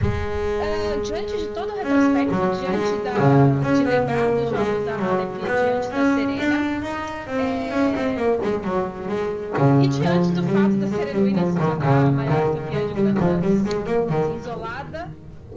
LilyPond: \new Staff \with { instrumentName = "double bass" } { \time 4/4 \tempo 4 = 132 gis1 | cis'4 fis4 gis4 cis4 | cis'8 b8 ais4 gis4 fis4 | b4 cis'4 d'4 dis'4 |
c'4 cis'8 c'8 ais8 gis8 fis4 | gis4 cis4 f4 g4 | gis8 g8 f8 dis8 cis4 dis4 | gis8 g8 f8 g8 gis8 ais8 dis4 | }